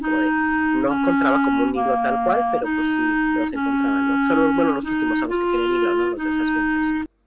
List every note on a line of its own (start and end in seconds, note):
0.00 0.86 D#4
0.86 1.74 C#4
1.74 2.62 A#3
2.62 3.51 D#4
3.52 4.82 C#4
4.82 5.26 D#4
5.27 6.16 F4
6.16 7.04 D#4